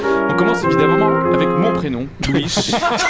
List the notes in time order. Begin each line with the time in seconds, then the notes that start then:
0.00 G3 C#4 E4 A#4
0.30 F3 F4
0.60 E3 C4 G4 C5
1.07 A#4
1.23 F3 F4 G#4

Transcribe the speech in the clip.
On commence évidemment avec mon prénom, Louis.